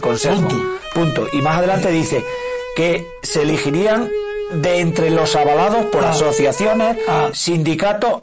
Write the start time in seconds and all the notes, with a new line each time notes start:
0.00 A4
0.19 G#4
0.39 F#4
0.81 D#5
1.23 C#5
1.60 B4
3.27 G#4
4.90 A4
5.72 G#4
6.13 A4
6.53 B4
6.95 A4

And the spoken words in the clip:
Consejo. Punto. Punto. Y más adelante dice que se elegirían de entre los avalados por Ah. asociaciones, Ah. sindicatos